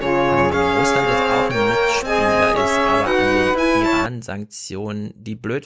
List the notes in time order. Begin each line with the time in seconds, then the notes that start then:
0.00 C#3 F4 G#4 C#5
0.51 C#4 G#4 C#5 F5
1.04 C4
1.49 A#3 A#4 G5
2.01 C4 G#4 D#5 G#5
2.55 C#4 C#5 E5
3.03 D#4 F#4 B4 F#5
3.54 E4 G#5
3.83 C#5 A5